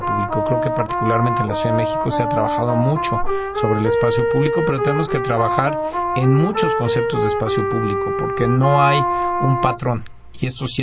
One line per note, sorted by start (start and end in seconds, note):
0.00 0.29 F4
0.29 0.88 D#4
0.88 1.47 F4
1.50 2.09 D#4
2.09 2.65 D4
2.65 2.95 D#4
2.95 3.24 F4
3.26 3.54 G4
3.54 3.84 G#4
3.84 4.73 A#4
4.77 5.07 G#4
5.07 5.36 G4
5.36 5.65 F4
5.65 5.92 D#4
5.92 6.22 F4
6.22 6.52 G4
6.54 6.83 A4
6.84 7.13 A#4
7.13 7.43 G#4
7.44 8.61 G4
8.61 9.80 F4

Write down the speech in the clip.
público. Creo que particularmente en la Ciudad de México se ha trabajado mucho sobre el espacio público, pero tenemos que trabajar en muchos conceptos de espacio público, porque no hay un patrón. Y esto sí